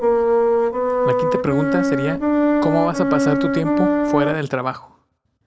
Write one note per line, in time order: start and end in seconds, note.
0.00 0.71 A#3
0.71 1.44 B3
1.46 2.18 C#4
2.19 2.91 D4
2.91 3.62 C#4
3.62 4.35 D4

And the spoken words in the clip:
La quinta pregunta sería, ¿cómo vas a pasar tu tiempo fuera del trabajo?